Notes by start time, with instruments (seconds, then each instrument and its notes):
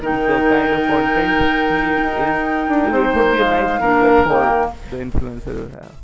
0.00 bassoon D#3, clarinet D#4, oboe A#4, flute G5
2.01 bassoon D#4
2.67 bassoon D4
2.91 bassoon C4, oboe C5
3.14 bassoon A#3
3.37 bassoon G#3, flute F5
3.80 bassoon A#3, clarinet D4, oboe A#4
4.25 bassoon D#3, clarinet A#3, flute G5